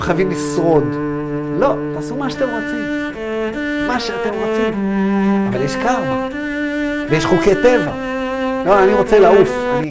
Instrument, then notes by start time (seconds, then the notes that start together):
cello
0.00 D3
2.34 D4
3.14 A3
3.53 D4
3.94 A#3
4.33 A3
4.73 G3
5.55 C4
6.31 D4
7.08 E4
7.51 D4
7.88 C4
8.69 B3
9.06 A3
9.46 B3